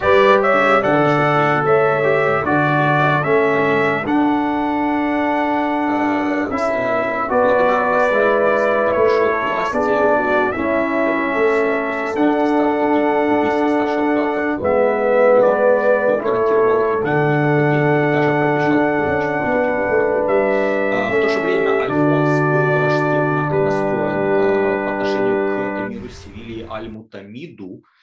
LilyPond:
<<
  \new Staff \with { instrumentName = "trumpet" } { \time 4/4 \tempo 4 = 74 d''8 e''8 fis''4 e''4 d''4 | e''4 fis''2. | e''4 d''2 cis''4 | d''4 e''2 fis''4~ |
fis''2 e''4 d''4 | cis''4 fis''2.~ | fis''4 e''2 d''4~ | d''4 b'2. | }
  \new Staff \with { instrumentName = "horn" } { \time 4/4 b'8 cis''8 d''4 cis''4 a'4~ | a'1~ | a'4 b'2~ b'8 a'8 | gis'8 fis'8 e'4 a'2~ |
a'2 b'2 | a'1 | b'2 a'8 g'8 fis'4~ | fis'4 g'2. | }
  \new Staff \with { instrumentName = "trombone" } { \time 4/4 g'4 a'4. g'8 fis'4 | cis'4 d'2. | e'4 fis'4 e'2 | d'4 cis'2 d'4~ |
d'2 b2 | e'4 d'2.~ | d'2 cis'4 d'4~ | d'1 | }
  \new Staff \with { instrumentName = "tuba" } { \time 4/4 g4 d4 a4 d4 | a4 d'2. | cis'4 b4 gis4 a4 | b4 cis'4 a4 d'4~ |
d'2 gis2 | a4 d2 d'8 cis'8 | b8 a8 g4 a4 d4~ | d4 g2. | }
>>